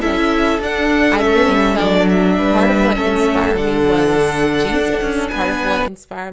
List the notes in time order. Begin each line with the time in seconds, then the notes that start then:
0.00 C#4 E4 A4 E5
0.59 D4 F#5
1.17 A3 C#4 E5
1.47 G3
1.77 F#3 D4 D5
2.09 E5
2.38 G3 B4
2.94 A3 C#4 A4
3.55 D3 D4 F#5
4.72 D4
5.01 C#4
5.27 B3 B4 G#5